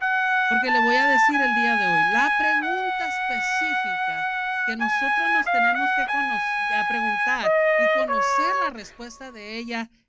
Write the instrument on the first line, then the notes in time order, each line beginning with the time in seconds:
trumpet
0.00 F#5
0.66 A5
1.32 G#5
2.62 F#5
4.78 G#5
5.45 F5
5.74 F#5
6.07 G#5
7.43 D#5
8.07 C#5